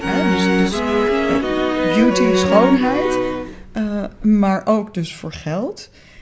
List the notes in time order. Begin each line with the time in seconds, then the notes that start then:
0.00 F#3 C#4 A#4 F#5
0.70 G#3 B3 G#4 E5
1.07 A#3 C#4
1.40 B3 D#4 F#4 D#5
1.77 B4
1.94 E4
2.09 F#3 F#4 C#5
2.45 C#4 A#4
2.78 B2 D#4 F#4 B4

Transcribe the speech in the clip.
Hè? Dus, dus uh, beauty, schoonheid. Uh, maar ook dus voor geld.